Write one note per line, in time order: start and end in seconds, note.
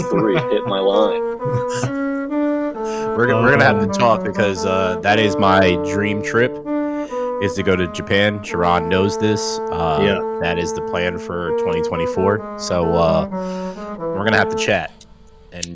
0.00 0.90 B3
0.91 1.37 A#3
1.38 1.83 B3
1.83 2.28 C#4
2.28 2.74 D4
2.74 3.19 A3
3.21 3.65 B3
3.65 3.87 A3
3.87 4.10 G3
4.10 4.33 F#3
4.33 4.54 G3
4.54 5.00 A3
5.05 6.63 D3
6.63 7.08 D4
7.08 7.54 B3
7.56 8.48 G#3
8.48 11.45 A3
11.45 11.91 A#3
11.92 12.13 B3
12.13 12.36 A3
12.36 12.79 G#3
12.79 13.02 A3
13.05 13.28 G3
13.30 13.74 F#3
13.74 13.97 G#3
13.97 14.20 E3
14.21 14.67 A3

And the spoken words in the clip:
three, hit my line. We're, go- we're gonna have to Um, talk because uh, that is my dream trip is to go to Japan. Sharon knows this. Uh, Yeah. that is the plan for 2024. So uh, we're gonna have to chat, and you're